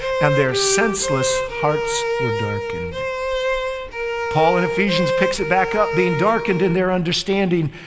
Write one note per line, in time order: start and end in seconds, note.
0.00 0.48 C5
0.49 0.98 G4
1.01 1.49 C5
1.49 2.91 A#4
2.91 3.88 C5
3.91 4.87 A#4
4.87 5.35 C5
5.36 6.81 A#4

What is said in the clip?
and their senseless hearts were darkened. Paul in Ephesians picks it back up, being darkened in their understanding,